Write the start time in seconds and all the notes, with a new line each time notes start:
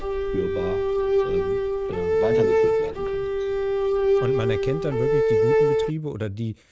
0.00 G4
1.92 A4
2.94 G4
4.91 A4